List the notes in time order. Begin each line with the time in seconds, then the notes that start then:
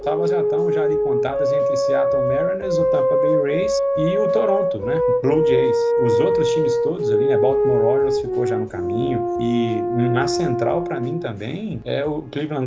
0.00 G#4
1.29 C#5
2.60 C5
3.47 C#5
4.79 B4
5.23 A#4
6.95 G#4
8.24 F#4
8.73 F4